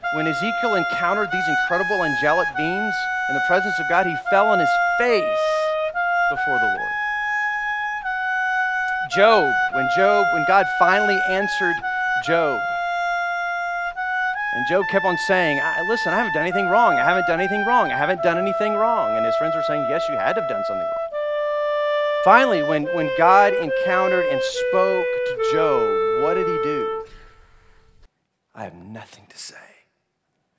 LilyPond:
\new Staff \with { instrumentName = "clarinet" } { \time 4/4 \tempo 4 = 71 f''4. fis''8 gis''4 fis''4~ | fis''4 f''4 dis''4 f''8 fis''8 | gis''4. fis''4~ fis''16 f''16 fis''8 f''8~ | f''8 fis''4 gis''8 fis''8 f''4.~ |
f''8 fis''8 gis''8 a''2 f''8~ | f''8 g''4 e''2~ e''8~ | e''4 d''2 c''8 b'8 | c''4 b'4 a'2 | }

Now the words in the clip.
when Ezekiel encountered these incredible angelic beings in the presence of God, he fell on his face before the Lord. Job, when Job, when God finally answered Job, and Job kept on saying, I, Listen, I haven't done anything wrong. I haven't done anything wrong. I haven't done anything wrong. And his friends were saying, Yes, you had to have done something wrong. Finally, when, when God encountered and spoke to Job, what did he do? I have nothing to say.